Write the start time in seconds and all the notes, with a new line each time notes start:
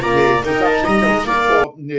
0.00 A#3 F4 D5 A#5
0.42 D#4 A#4 G5
0.64 A5
0.84 G3 D#5 A#5
1.07 G#3
1.24 A#3 A#4 D5 F5
1.48 G#4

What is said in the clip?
co zawsze chciał wszystko